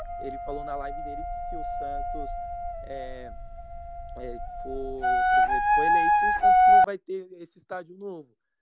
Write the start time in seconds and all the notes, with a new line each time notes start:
0.00 F5
5.00 F#5
5.48 G#5
6.40 F#5